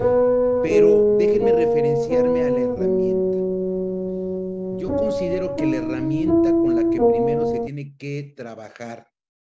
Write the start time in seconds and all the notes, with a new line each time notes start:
0.00 B3
0.68 G#3
1.40 A#3
2.09 B3
2.77 F#3
4.88 C#4
5.57 D#4
6.27 E4
6.98 A#3